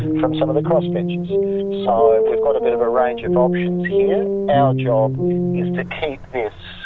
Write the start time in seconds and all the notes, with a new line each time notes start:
0.00 D#3
0.64 F3
1.28 G3
1.97 A3
2.59 A#3
3.24 F3
3.90 G3
4.52 C3
5.18 F3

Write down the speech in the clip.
from some of the crossbenchers. So we've got a bit of a range of options here. Our job is to keep this